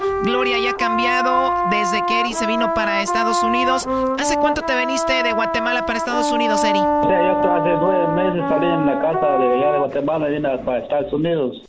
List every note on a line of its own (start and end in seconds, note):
0.00 0.76 G4
0.78 2.30 F4
2.31 3.06 E4
3.06 3.82 F4
3.83 4.19 C4
4.19 4.57 D4
4.57 6.09 E4
6.11 8.36 D4
8.36 9.12 C#4
9.12 9.88 F#4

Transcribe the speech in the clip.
Gloria ya ha cambiado desde que Eri se vino para Estados Unidos. ¿Hace cuánto te viniste de Guatemala para Estados Unidos, Eri? Yo hace nueve meses salí en la casa de allá de Guatemala y vine para Estados Unidos.